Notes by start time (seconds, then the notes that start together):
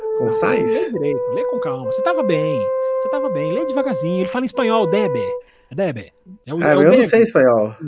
0.00 A4
0.93 B4
1.82 C5
4.53 B4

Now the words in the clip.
com não, Sainz? Lê direito, lê com calma. Você estava bem. Você estava bem. Lê devagarzinho. Ele fala em espanhol, Debe. É Debe. É o, ah, é o eu não sei espanhol.